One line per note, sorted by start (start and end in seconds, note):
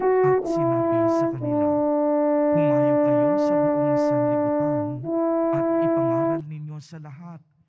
0.00 0.43 F#4
0.44 1.36 E4
1.40 5.03 D4
5.03 6.40 E4